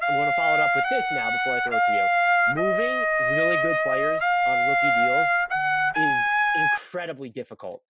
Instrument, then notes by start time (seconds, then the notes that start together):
trumpet
0.00 F5
0.84 F#5
1.71 F5
2.56 D#5
4.20 F5
5.50 F#5
5.93 G#5